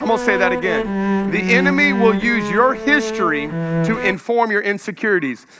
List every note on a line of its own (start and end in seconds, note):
0.01 0.63 B3
0.63 0.85 A3
0.85 1.29 G3
1.35 1.76 F#3
1.76 2.20 G3
2.24 2.62 G#3
2.62 3.49 A3
3.51 3.94 E3
3.94 4.15 B3